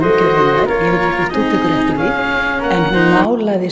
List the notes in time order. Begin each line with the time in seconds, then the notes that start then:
0.00 A3 F#4 C5 D#5
0.65 A#3 F4 A#4 C#5
1.28 C4 D#4 G#4 D#5
1.96 C#4 F5
2.59 A#3 A#4 F#5
2.93 D#4 C5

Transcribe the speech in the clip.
umgjörðum þær, ég veit ekki hvort þú tekur eftir því, en hún málaði